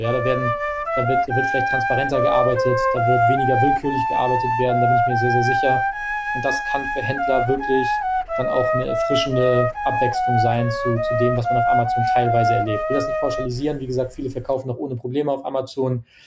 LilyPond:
\new Staff \with { instrumentName = "flute" } { \time 4/4 \tempo 4 = 142 d''2 e''8 f''8 g''4~ | g''4 d''4 c''4 f''4 | g''4 a''2 f''4 | g''2 gis''2~ |
gis''4 f''8. fis''16 gis''4 fis''8 e''8 | dis''4 e''4 dis''4 gis''4 | fis''4 cis''4 dis''4 f''4 | fis''4 f''4 dis''2 | }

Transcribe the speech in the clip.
Ja, da werden, da wird, da wird vielleicht transparenter gearbeitet, da wird weniger willkürlich gearbeitet werden, da bin ich mir sehr, sehr sicher. Und das kann für Händler wirklich dann auch eine erfrischende Abwechslung sein zu, zu dem, was man auf Amazon teilweise erlebt. Ich will das nicht pauschalisieren. Wie gesagt, viele verkaufen noch ohne Probleme auf Amazon,